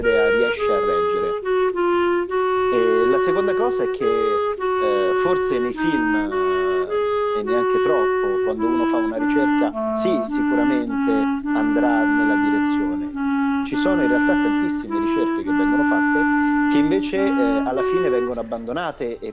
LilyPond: \new Staff \with { instrumentName = "clarinet" } { \time 4/4 \tempo 4 = 105 ais'4 gis'4. fis'8 f'4 | fis'2. gis'4 | fis'2 dis'4 fis'4 | gis'4 fis'2 e'4 |
d'4 a4 d'4 cis'4 | d'2. cis'4 | d'2 e'4 d'4~ | d'2 cis'4 fis'4 | }